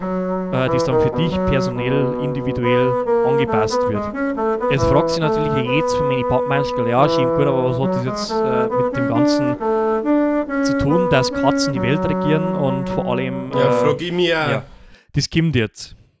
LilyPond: \new Staff \with { instrumentName = "bassoon" } { \time 4/4 \tempo 4 = 138 fis4. e8 dis8 b,8 fis4 | b,2 b4 ais4 | a8 b8 gis8 cis'8 a8 b8 e4 | a4 b2. |
e2 fis8 gis8 a4 | b8 cis'8 d'4 a4 d'4 | cis'4 b4 cis'4 fis4~ | fis2. b4 | }